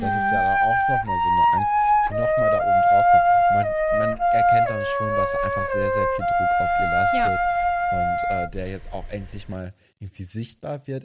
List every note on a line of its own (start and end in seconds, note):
0.00 1.03 G5
1.06 1.57 A#5
1.57 2.09 G#5
2.10 2.59 D#5
2.59 3.63 F5
3.63 4.14 D#5
4.18 4.66 F5
4.66 5.68 C#5
5.68 6.19 C5
6.19 8.52 F5